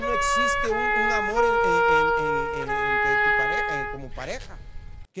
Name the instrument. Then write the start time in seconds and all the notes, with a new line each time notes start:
oboe
0.00 C#5
0.69 G#4
1.34 A#4
2.66 G#4